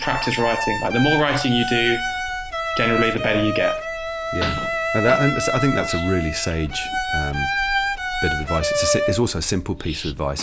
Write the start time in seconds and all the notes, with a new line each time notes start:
0.00 A5
0.89 G5
1.28 F#5
2.51 E5
3.17 D#5
3.81 E5
6.70 F#5
7.32 G5
7.96 F#5
8.47 E5
8.60 D5